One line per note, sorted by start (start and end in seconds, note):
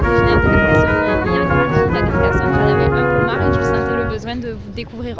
0.00 0.23 A#3
0.00 0.43 F4
0.00 1.07 A#4
0.00 0.41 C#5
0.24 0.43 G#3
0.43 0.64 G3
0.43 1.28 D#4
0.43 0.86 D#5
0.69 0.86 D#3
0.86 1.07 G#3
0.86 1.24 B4
1.07 1.25 F#3
1.07 1.17 G#4
1.19 1.25 F#4
1.19 1.86 C#5
1.25 1.46 F3
1.25 1.48 C#4
1.25 1.46 G#4
1.47 1.68 C#3
1.47 1.69 B3
1.47 1.69 F4
1.69 1.89 D#3
1.69 1.90 A#3
1.69 1.91 F#4
1.88 2.09 F3
1.88 2.11 G#3
1.88 2.09 G#4
1.88 2.08 B4
2.09 2.47 F#3
2.09 2.32 A#3
2.09 2.29 C#4
2.09 2.52 A#4
2.29 2.52 F#3
2.29 2.91 F#4
2.47 3.30 C#3
2.47 2.72 G#3
2.47 3.30 G#4
2.72 2.91 A#3
2.91 3.33 B3
2.91 3.32 F4
3.30 4.18 F#2
3.30 4.16 A#3
3.30 4.17 C#4
3.30 4.13 F#4